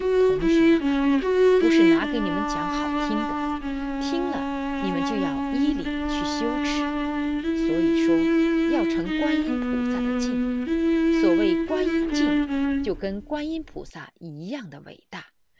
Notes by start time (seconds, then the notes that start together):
0.00 F#4
0.41 E4
0.80 C#4
1.22 F#4
1.60 E4
1.99 D4
3.61 C#4
5.84 D4
7.43 E4
9.05 D#4
9.47 B3
10.66 E4
11.68 F#4
11.86 E4
12.10 D4
12.47 C#4